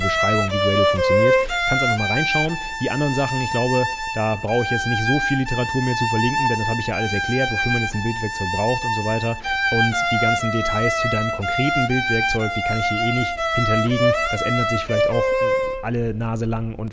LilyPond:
\new Staff \with { instrumentName = "violin" } { \time 4/4 \tempo 4 = 121 e''4 d''4 c''4 f''4 | g''4 a''2.~ | a''4 g''2 a''4~ | a''2 g''2 |
a''2. g''4 | f''4 e''2 f''4 | g''4 f''2 e''4 | d''8 e''16 f''16 e''4 d''8 c''4. | }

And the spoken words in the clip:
Beschreibung, wie Gradle funktioniert. Kannst einfach mal reinschauen. Die anderen Sachen, ich glaube, da brauche ich jetzt nicht so viel Literatur mehr zu verlinken, denn das habe ich ja alles erklärt, wofür man jetzt ein Bildwerkzeug braucht und so weiter. Und die ganzen Details zu deinem konkreten Bildwerkzeug, die kann ich hier eh nicht hinterlegen. Das ändert sich vielleicht auch hm, alle Nase lang und